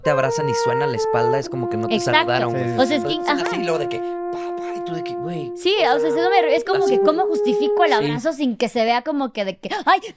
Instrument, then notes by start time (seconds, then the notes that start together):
horn
0.03 C5
0.25 A#4
0.94 A4
1.44 F4
5.74 A#4
6.65 G4
7.12 G#4